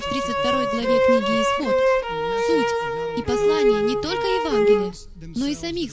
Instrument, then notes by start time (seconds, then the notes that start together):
violin
0.00 C#5
0.83 C5
1.21 C#5
1.64 C5
2.02 A#4
3.24 G#4
4.08 A#4
4.49 G#4